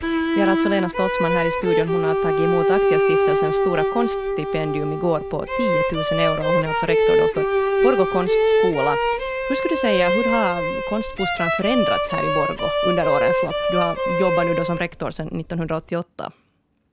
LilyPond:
\new Staff \with { instrumentName = "violin" } { \time 4/4 \tempo 4 = 129 e'2 b'4. a'8 | g'1~ | g'2.~ g'8. c''16~ | c''8. d''4 c''8 ais'8 a'4 g'16~ |
g'4.~ g'16 a'4 ais'4 c''16~ | c''1 | f''8 e''8 d''4 cis''4 d''4 | c''4 d''4 c''2 | }